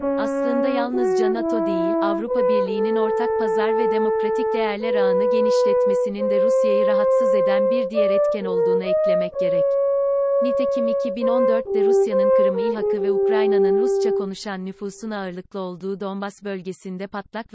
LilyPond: \new Staff \with { instrumentName = "horn" } { \time 4/4 \tempo 4 = 134 cis'2 fis'4 e'4~ | e'4 b'4 a'2~ | a'2~ a'8. b'4~ b'16~ | b'4.~ b'16 c''2~ c''16~ |
c''4.~ c''16 d''4 ais'4 dis''16~ | dis''8. cis''2.~ cis''16~ | cis''4 c''4 g'4 c''4 | ais'8 gis'8 g'2. | }